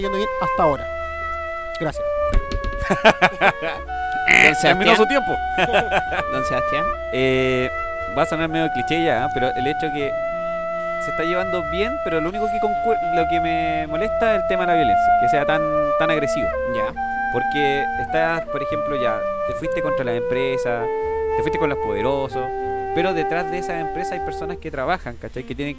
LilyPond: \new Staff \with { instrumentName = "flute" } { \time 4/4 \tempo 4 = 78 c''4 e''4. d''8 cis''4~ | cis''4 fis''2. | d''4 e''2 fis''4~ | fis''4 e''2. |
f''2 e''4 f''4 | d''4 e''8 c''8 g''4. fis''16 e''16 | d''4. c''8 b'4 a'4~ | a'4 g'2. | }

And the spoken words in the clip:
yendo bien hasta ahora. Gracias. Don Terminó su Sebastián. tiempo. Don Sebastián. Eh, va a sonar medio cliché ya, ¿eh? pero el hecho que se está llevando bien, pero lo único que concu- lo que me molesta es el tema de la violencia, que sea tan tan agresivo. Ya. Porque estás, por ejemplo, ya te fuiste contra las empresas, te fuiste con los poderosos, pero detrás de esas empresas hay personas que trabajan, ¿cachai? Que tienen